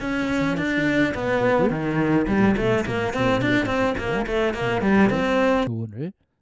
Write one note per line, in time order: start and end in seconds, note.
0.00 0.57 C#4
0.57 1.13 D4
1.14 1.69 B3
1.69 2.26 D#3
2.27 2.55 G3
2.56 2.85 A3
2.85 3.13 A#3
3.13 3.41 C4
3.41 3.66 D4
3.66 3.94 C4
3.97 4.26 A#3
4.26 4.54 A3
4.54 4.81 A#3
4.81 5.09 G3
5.10 5.66 C4